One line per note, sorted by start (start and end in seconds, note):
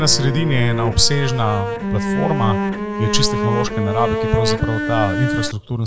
0.00 0.92 A#2
0.92 1.80 A#3
1.80 2.72 G3
2.75 3.67 G#3
3.69 4.58 A3
4.58 5.50 D4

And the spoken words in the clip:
na sredini je ena obsežna platforma, ki je čist tehnološke narave, ki pravzaprav ta infrastrukturni